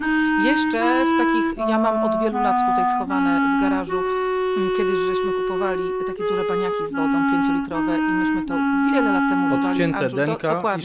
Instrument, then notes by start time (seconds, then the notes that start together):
clarinet
0.00 D#4
0.78 E4
1.56 A3
2.31 B3
3.05 C#4
3.86 F#4
6.16 G#4
6.90 C#4
7.70 D#4
8.45 C#4